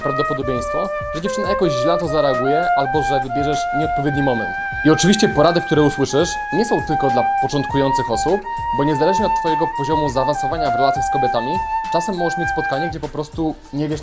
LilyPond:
\new Staff \with { instrumentName = "flute" } { \time 4/4 \tempo 4 = 148 dis''4 d''2 c''4 | d''4 dis''4 f''4 g''4 | f''2 g''2~ | g''2. gis''4~ |
gis''4 g''4. gis''8 ais''4 | g''8 gis''16 ais''4~ ais''16 a''2 | ais''4 a''8 g''8 f''4 g''4 | a''2 g''2 | }